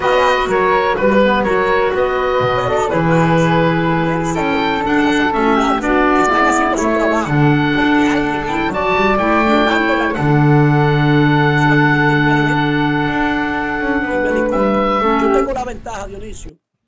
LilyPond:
<<
  \new Staff \with { instrumentName = "oboe" } { \time 4/4 \tempo 4 = 124 dis''4 cis''4 b'4 cis''4 | dis''2 b'2~ | b'4 g''4 fis''4 e''4 | d''2 cis''4 fis''4~ |
fis''4. g''8 a''4 g''4~ | g''4 fis''2.~ | fis''1~ | fis''2 e''2 | }
  \new Staff \with { instrumentName = "flute" } { \time 4/4 b'4 ais'4 b'4 ais'4 | b'4. a'8 gis'2~ | gis'4 a'2~ a'8 g'8 | fis'4 e'2 a'4~ |
a'2 d''2 | cis''4 a'2.~ | a'1~ | a'4 b'2 a'8 g'8 | }
  \new Staff \with { instrumentName = "clarinet" } { \time 4/4 fis'2~ fis'8 b8 fis'4~ | fis'2 e'2~ | e'2 d'4 cis'4 | d'4 b4 a4 d'4~ |
d'4. e'8 fis'4 e'8 d'8 | e'4 d'2.~ | d'1~ | d'2. cis'4 | }
  \new Staff \with { instrumentName = "double bass" } { \time 4/4 b4 fis4 g4 fis4 | b4 b,4 e2~ | e4 cis'4 d'4 a4 | b4 gis4 a4 d4 |
d'2 fis8 g8 a4~ | a4 d2.~ | d2. d'4~ | d'8 cis'8 b8 a8 g4 a4 | }
>>